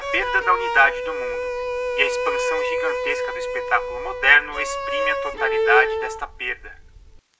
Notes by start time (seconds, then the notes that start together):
0.00 C#5
0.20 B4
0.41 A#4
0.81 B4
4.53 C#5
5.37 A4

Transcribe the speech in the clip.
perda da unidade do mundo, e a expansão gigantesca do espetáculo moderno exprime a totalidade desta perda.